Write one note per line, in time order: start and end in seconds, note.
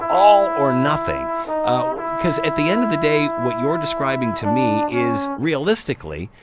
0.00 1.47 E4
1.47 1.96 D#4
1.97 4.43 E4
4.43 4.91 D4
4.91 5.40 C#4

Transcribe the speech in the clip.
all or nothing? Uh, because at the end of the day what you're describing to me is realistically